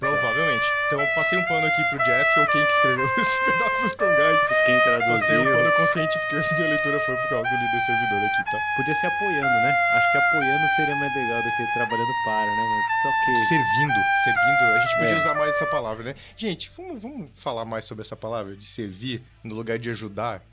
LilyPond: \new Staff \with { instrumentName = "trumpet" } { \time 4/4 \tempo 4 = 121 d''2 e''4 f''4 | e''4 d''4 c''2 | d''4 dis''4 f''8 dis''8 d''4 | dis''2. g''4~ |
g''4 gis''2 f''4~ | f''4 g''4 gis''2 | ais''2 a''2 | g''4 f''4 e''4 d''4 | }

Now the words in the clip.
Provavelmente. Tá. Então eu passei um pano aqui pro Jeff, ou quem que escreveu esse pedaço do Scrum Guide. Quem traduziu. Passei um pano consciente, porque minha leitura foi por causa do líder servidor aqui, tá? Podia ser apoiando, né? Acho que apoiando seria mais legal do que trabalhando para, né? Mas ok. Servindo. Servindo. A gente podia é. usar mais essa palavra, né? Gente, vamos, vamos falar mais sobre essa palavra de servir no lugar de ajudar.